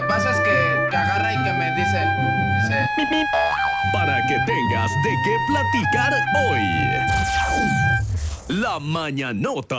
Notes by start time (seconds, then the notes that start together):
0.00 D5
0.91 G5
2.69 G#5
3.57 G5
4.48 A#5
5.82 G#5
6.26 G5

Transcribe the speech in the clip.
pasa es que, que agarra y que me dice. Dice. Para que tengas de qué platicar hoy. La mañanota.